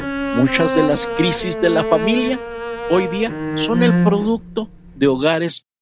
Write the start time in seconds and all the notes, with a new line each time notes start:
0.00 C#4
0.46 C4
0.92 A#3
1.38 A3
2.32 A#3
3.29 D#3
3.72 F3